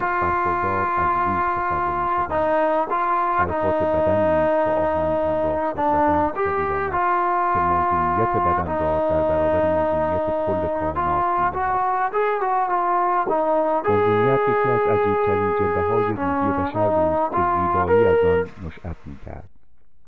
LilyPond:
\new Staff \with { instrumentName = "trombone" } { \time 4/4 \tempo 4 = 104 f'1 | dis'4 f'4 dis'2~ | dis'2 d'4 g'4 | f'2. dis'4~ |
dis'2. f'4 | fis'4 gis'8 fis'8 f'4 dis'4 | gis'1 | cis'4 dis'4 f'4 ais'4 | }